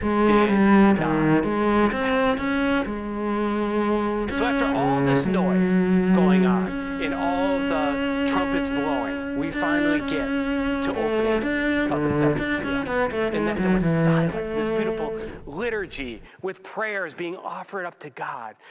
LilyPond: \new Staff \with { instrumentName = "cello" } { \time 4/4 \tempo 4 = 126 gis4 g4 dis4 gis4 | c'4 cis'4 gis2~ | gis4 cis'4 cis4 fis4~ | fis2 cis'2~ |
cis'1 | d'4 cis'2 a4 | d'4 d4 d'8 cis'8 b8 a8 | gis8 fis8 e4 a2 | }